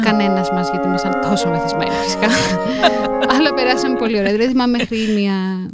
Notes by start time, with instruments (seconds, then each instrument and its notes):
0.00 bassoon C#3, horn C#4, saxophone G#4, flute F5
0.69 bassoon C#4
1.04 bassoon C4
1.37 bassoon A#3, saxophone A#4
1.70 bassoon G#3
2.05 bassoon F#3, flute D#5
2.74 bassoon G#3, horn C4, saxophone G#4
3.10 flute C#5
3.43 bassoon C#3, horn F4